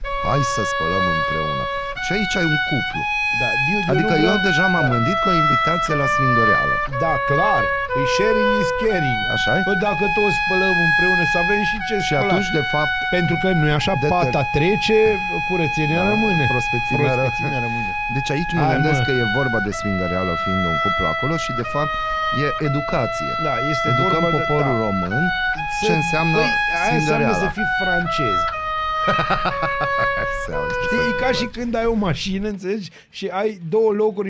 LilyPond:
\new Staff \with { instrumentName = "oboe" } { \time 4/4 \tempo 4 = 61 cis''2 fis''4 gis''4 | fis''4 e''4 d''4 cis''4 | b'4 fis''4 gis''2 | fis''2 gis''2~ |
gis''2. fis''4 | e''2 dis''4 e''4~ | e''4. fis''8 gis''2 | fis''8 e''8 dis''4 cis''4 b'4 | }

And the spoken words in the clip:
Hai să spălăm împreună. Și aici ai un cuplu. Da, eu, Adică nu eu, vreau, deja m-am da, gândit cu o invitație la swingăreală. Da, clar. E sharing is caring. Așa e? Păi dacă toți spălăm împreună, să avem și ce Și spăla. atunci, de fapt, Pentru că nu e așa, De pata trece, curățenia Da, rămâne. prospețimea ră- prospețimea rămâne. Deci aici mă Hai, gândesc mă. că e vorba de swingăreală fiind un cuplu acolo și de fapt e educație. Da, este Educăm vorba de- poporul da. român Să- ce înseamnă Băi, aia înseamnă swingăreala. să fii francez. Înseamnă Știi, să e ca și când ai o mașină, înțelegi, și ai două locuri